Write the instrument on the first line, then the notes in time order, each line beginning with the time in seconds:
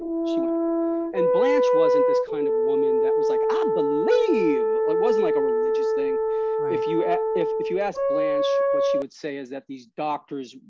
horn
0.00 E4
1.13 B4
2.27 A4
7.93 C#5